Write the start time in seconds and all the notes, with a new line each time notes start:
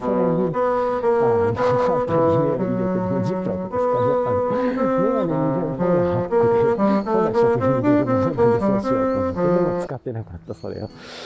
0.00 B2
0.52 B3
1.01 A#3
1.55 B3
2.06 E3
2.57 F#3
3.69 B3
4.76 C4
5.27 C3
5.77 F3
6.29 A#3
6.76 G3
7.05 A3
7.32 A#3
7.59 C4
7.82 D4
8.05 C4
8.36 A#3
8.59 G3
8.82 C4
9.35 F3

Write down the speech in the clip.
それに、あの、当たり目を入れてて、もジップロックですからね。あの、メガネに入れる方がハックで、本来食品入れるものなんでそうしようと思ってね、まあ使ってなかったそれを。